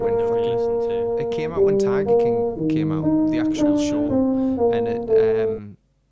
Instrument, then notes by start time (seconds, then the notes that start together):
tuba
0.00 A#3
1.55 G3
2.05 A#3
2.56 D#3
3.02 D#4
3.57 D4
4.09 C4
4.57 A#3
5.07 A3